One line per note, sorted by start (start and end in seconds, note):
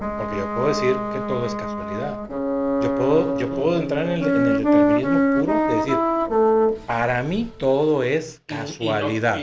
0.00 2.28 G#3
2.28 4.17 C#3
4.19 4.61 C#4
4.63 5.01 D4
5.01 5.43 C#4
5.46 5.87 D#4
5.87 6.29 E4
6.29 6.71 A3